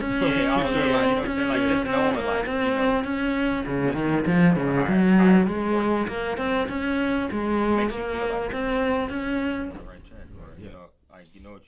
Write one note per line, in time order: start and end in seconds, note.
0.00 0.61 C#4
0.62 1.23 C4
1.26 1.86 C#4
1.86 2.14 C4
2.14 2.44 A#3
2.46 3.04 C4
3.04 3.64 C#4
3.65 3.94 C#3
3.94 4.24 D#3
4.26 4.55 F3
4.55 4.86 C#3
4.87 5.47 F#3
5.47 6.07 G#3
6.07 6.37 A#3
6.37 6.67 C4
6.68 7.29 C#4
7.31 7.90 G#3
7.90 8.50 A#3
8.52 9.09 C4
9.09 9.70 C#4